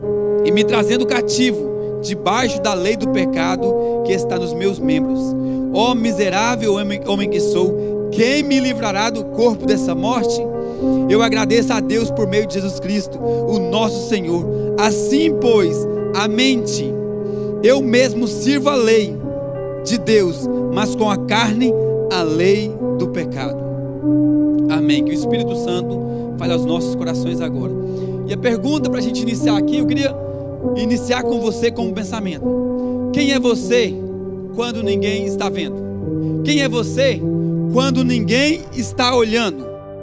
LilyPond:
\new Staff \with { instrumentName = "tuba" } { \time 4/4 \tempo 4 = 50 gis2 cis'8 c'8 ais4 | c'4 cis'4 gis4 cis'4 | c'8 ais8 c'4 cis'4 ais4 | gis1 |
cis'4 b4 a4 b8 cis'8 | d'4 ais4 b4 fis4 | b8 d'8 cis'8 b8 ais8 fis8 b4 | fis4 g4 dis4 e4 | }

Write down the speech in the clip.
e me trazendo cativo debaixo da lei do pecado que está nos meus membros. Ó oh, miserável homem, que sou, quem me livrará do corpo dessa morte? Eu agradeço a Deus por meio de Jesus Cristo, o nosso Senhor. Assim, pois, a mente, eu mesmo sirvo a lei de Deus, mas com a carne, a lei do pecado. Amém. Que o Espírito Santo fale aos nossos corações agora. E a pergunta para a gente iniciar aqui, eu queria iniciar com você com um pensamento. Quem é você quando ninguém está vendo? Quem é você quando ninguém está olhando?